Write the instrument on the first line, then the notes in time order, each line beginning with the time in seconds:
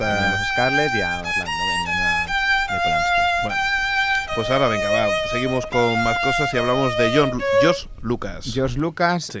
violin
0.00 G5
1.24 G#5
1.45 A#5
1.86 G#5
2.27 G5
2.67 F5
3.49 G5
4.27 D#5
5.71 F5
6.53 D#5
7.39 C#5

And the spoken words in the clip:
A- Tenemos a Scarlett y a Orlando en la nueva de Polanski. Bueno, pues ahora venga, va. Seguimos con más cosas y hablamos de John, Josh Lucas. George Lucas Sí.